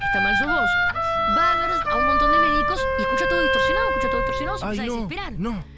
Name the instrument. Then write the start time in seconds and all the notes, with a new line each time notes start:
oboe
0.00 G5
0.47 F5
0.94 E5
1.85 D5
2.76 C5